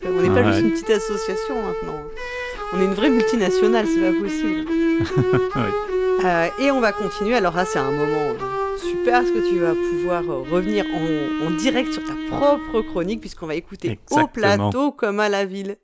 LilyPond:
\new Staff \with { instrumentName = "viola" } { \time 4/4 \tempo 4 = 145 fis'4 e'4 a'2~ | a'4~ a'16 b'4 gis'4 a'8.~ | a'16 fis'4 e'4 dis'4 e'8.~ | e'16 fis'4 gis'4 fis'4 gis'8.~ |
gis'2~ gis'16 a'4.~ a'16~ | a'16 g'4 f'2~ f'8.~ | f'4~ f'16 dis'2~ dis'8.~ | dis'1 | }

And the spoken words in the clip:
Pas, on n'est Ah pas ouais. juste une petite association maintenant. hein. On est une vraie multinationale, c'est pas possible. Oui. Euh, et on va continuer. Alors là, c'est un moment euh, super parce que tu vas pouvoir euh, revenir en, en direct sur ta propre chronique puisqu'on va écouter au plateau comme à la ville.